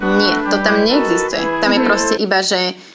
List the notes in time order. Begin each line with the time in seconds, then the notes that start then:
0.00 B3 D4 F#4 B4
0.23 A3
0.43 G3 G4
0.64 E4
0.86 D#3 F#4 A4
1.30 E3 E4 G#4
1.73 A3 A4 C5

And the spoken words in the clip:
Nie, to tam neexistuje. Tam mm-hmm. je proste iba, že